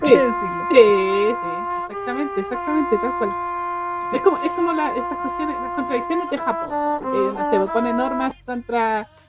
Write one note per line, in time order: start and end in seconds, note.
0.01 1.90 F4
1.90 2.52 G4
2.52 6.35 F4
6.37 6.69 E4
6.69 7.01 D4
7.02 7.34 C4
7.37 7.66 D4
7.66 8.29 E4